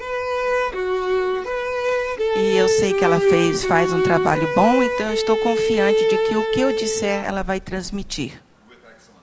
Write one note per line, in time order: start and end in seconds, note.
0.00 0.72 B4
0.73 1.45 F#4
1.45 2.17 B4
2.17 2.88 A4
2.88 3.60 G4
3.61 4.31 F#4
4.31 5.04 B4
5.07 7.24 A4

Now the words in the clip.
is what she will relay. E eu sei que ela fez, faz um trabalho bom, então eu estou confiante de que o que eu disser ela vai transmitir.